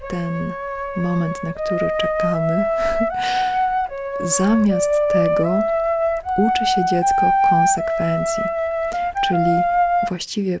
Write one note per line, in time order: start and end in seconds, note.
0.00 1.55 C#5
1.55 2.33 D#5
2.33 3.10 E5
3.10 3.87 F#5
3.88 4.66 C#5
4.67 5.43 D5
5.43 6.21 E5
6.22 7.00 F#5
7.00 7.77 G5
7.77 8.92 E5
8.92 9.11 F5
9.14 9.32 G5
9.32 10.10 F5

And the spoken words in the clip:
ten moment, na który czekamy. Zamiast tego uczy się dziecko konsekwencji, czyli właściwie